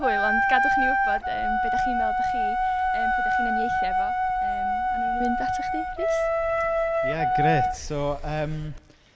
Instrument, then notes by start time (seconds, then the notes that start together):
flute
0.00 G5
1.21 F#5
5.96 E5
7.16 F#5